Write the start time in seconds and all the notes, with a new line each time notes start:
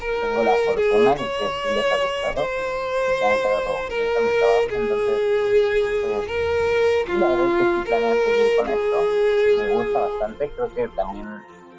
0.00 A#4
0.76 G#4
1.17 C#5
2.36 C5
3.89 A#4
4.69 G#4
6.27 A#4
7.07 F4
7.85 A#4
8.66 G#4